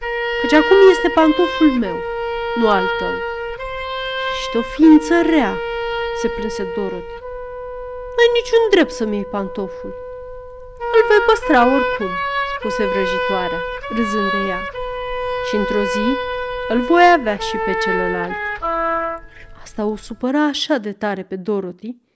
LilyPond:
\new Staff \with { instrumentName = "oboe" } { \time 4/4 \tempo 4 = 100 ais'2 c''4 ais'4~ | ais'2 c''2 | ais'1 | b'1~ |
b'2 ais'4 b'4 | cis''4 b'2 cis''4~ | cis''8 b'2.~ b'8~ | b'4 a'4. gis'8 e'4 | }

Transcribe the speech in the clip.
căci acum este pantoful meu, nu al tău. Ești o ființă rea, se plânse Dorothy. Nu ai niciun drept să-mi iei pantoful. Îl voi păstra oricum, spuse vrăjitoarea, râzând de ea. Și într-o zi îl voi avea și pe celălalt. Asta o supăra așa de tare pe Dorothy